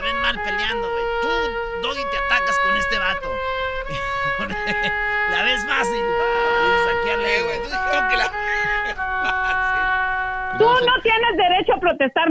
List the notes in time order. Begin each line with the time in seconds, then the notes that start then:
0.00 C#5
0.35 G#4
0.69 A#4
1.94 C#5
3.21 C5
3.84 C#5
4.49 G#4
5.76 A#4
7.70 F#4
8.31 G#4
8.97 F#4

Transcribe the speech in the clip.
ven mal peleando, güey. Tú, Doggy, te atacas con este vato. la ves fácil. Dices aquí a eh, güey, tú dijeron que la... fácil. Tú no tienes derecho a protestar